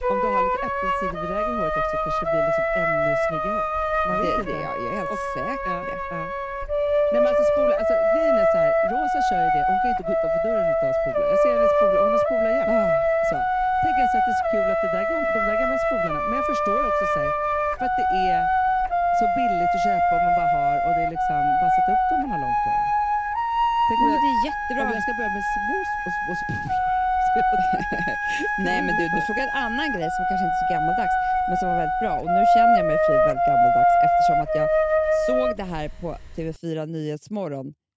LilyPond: \new Staff \with { instrumentName = "flute" } { \time 4/4 \tempo 4 = 54 b'8 cis''8 dis''4 e''4 dis''4 | cis''2 d''4 e''4 | fis''4 e''4 d''4 e''4 | fis''4 e''4. d''4. |
fis''4 f''2 fis''4 | gis''4 ais''4 gis''2 | fis''4 gis''2 fis''4~ | fis''4 f''8 dis''8 f''4 dis''4 | }